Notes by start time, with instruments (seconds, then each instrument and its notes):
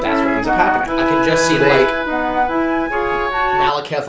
0.00 bassoon C#4, clarinet E4, flute E5
0.06 oboe A4
0.25 oboe G#4
0.42 clarinet B3, bassoon D#4, oboe F#4, flute F#5
0.83 clarinet E4, bassoon E4, oboe B4, flute G#5
1.27 bassoon E3
1.68 bassoon E4
2.05 clarinet B3, bassoon D#4, flute F#5
2.48 bassoon E4, clarinet E4, flute G#5
2.89 bassoon F4, clarinet G#4, oboe C#5
3.30 bassoon F#4, clarinet F#4, flute A5